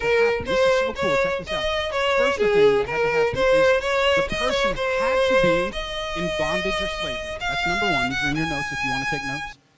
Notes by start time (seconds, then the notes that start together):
0.00 A#4
0.46 C5
0.95 C#5
1.46 D#5
1.91 C#5
2.37 G#4
2.86 A#4
3.35 C5
3.81 C#5
4.29 D#5
4.49 C#5
4.76 C5
5.72 D#5
7.40 F5
8.10 F#5
8.35 G#5